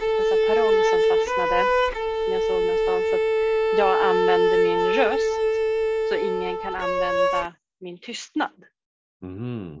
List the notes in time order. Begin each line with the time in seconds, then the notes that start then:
0.00 A4
1.26 B4
1.94 A4
6.80 C#5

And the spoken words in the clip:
en paroll som fastnade som jag såg någonstans att jag använder min röst så ingen kan använda min tystnad.